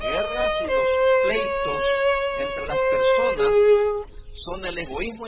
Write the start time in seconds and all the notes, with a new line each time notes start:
0.00 D#5
0.67 C5
1.33 C#5
2.70 C5
3.36 G#4